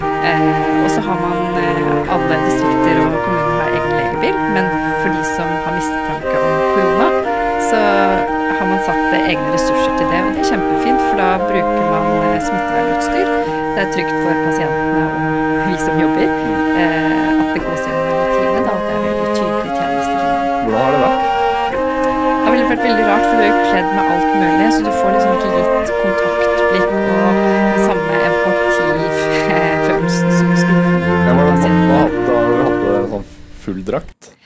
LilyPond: <<
  \new Staff \with { instrumentName = "flute" } { \time 4/4 \tempo 4 = 58 ais'2 c''4 d''8 dis''16 f''16 | g''2 dis''4 f''4 | g''4 gis''4 g''4 f''4~ | f''4 g''2.~ |
g''4 dis''2 f''4 | g''4 gis''4 f''4 g''4 | f''8 dis''8 d''4 dis''4 d''4 | dis''4 c''2 ais'4 | }
  \new Staff \with { instrumentName = "saxophone" } { \time 4/4 g'4 f'4 g'8 a'8 ais'4~ | ais'2 c''4 ais'4~ | ais'4 c''4 g'4 c''4 | ais'1~ |
ais'4 c''2 cis''4~ | cis''4 c''4 ais'2 | c''4 ais'2.~ | ais'2 a'4 f'4 | }
  \new Staff \with { instrumentName = "cello" } { \time 4/4 dis'4 ais4 dis'4 f'4 | dis'2 g'4 f'4 | dis'1 | d'4 dis'2.~ |
dis'4 g'4 gis'2 | ais'4 dis'4 f'4 dis'4 | c'4 f'4 g'4 f'4 | g'4 f'4. dis'8 d'4 | }
  \new Staff \with { instrumentName = "cello" } { \time 4/4 dis4. d8 c4 ais,4 | dis4 dis'4 c'4 d'4 | dis'4 c'4 ais4 gis4 | ais4 dis2. |
dis'4 c'4 gis4 cis'4 | c'8 ais8 c'4 d'4 dis'4 | a4 ais4 g4 ais4 | dis4 f4 f,4 ais,4 | }
>>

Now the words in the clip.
Eh, og så har man Alle distrikter og kommuner har egen legebil, men for de som har mistanke om korona, så har man satt egne ressurser til det. Og det er kjempefint, for da bruker man smittevernutstyr. Det er trygt for pasientene og vi som jobber. Mm. At det gås gjennom en rutine, da, og det er veldig tydelige tjenestelinjer. Hvordan har det vært? Det har vært veldig rart, for du er jo kledd med alt mulig, så du får liksom ikke gitt kontaktblikk og den samme empatifølelsen som du skal gi til ja, det, pasientene. Hva, da har dere hatt på deg sånn full drakt?